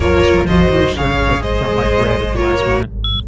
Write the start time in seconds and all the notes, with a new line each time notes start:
0.00 A#3 F4 A#4 C#5
0.44 F3 F#4 C5 D#5
0.69 D#3
0.95 C#3 G#4 C#5 F5
1.41 G#3 C5 D#5
2.35 A#3 F4 A#4 C#5
2.60 F#4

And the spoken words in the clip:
Almost went with the blue shirt, but felt like red at the last minute.